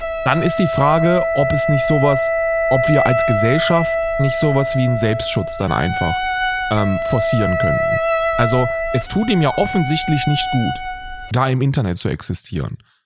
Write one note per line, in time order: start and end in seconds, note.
0.00 5.66 E5
5.66 6.76 F#5
6.76 9.03 E5
9.05 11.31 F#5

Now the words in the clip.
dann ist die Frage, ob es nicht sowas, ob wir als Gesellschaft nicht sowas wie einen Selbstschutz dann einfach ähm, forcieren könnten. Also es tut ihm ja offensichtlich nicht gut, da im Internet zu existieren.